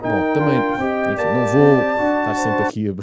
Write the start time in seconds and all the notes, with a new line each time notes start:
0.00 D#4 A#4 G5
0.37 D4 F4
0.77 C4 G4 D#5
1.16 A#3 D5 A5
1.57 C4
1.97 D4 F#4
2.35 C5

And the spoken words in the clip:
Bom, também, enfim, não vou estar sempre aqui